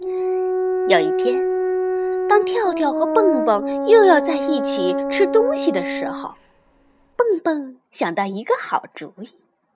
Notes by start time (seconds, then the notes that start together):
0.00 F#4
2.64 E4
2.82 D#4
3.51 C#4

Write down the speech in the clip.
有一天，当跳跳和蹦蹦又要在一起吃东西的时候，蹦蹦想到一个好主意。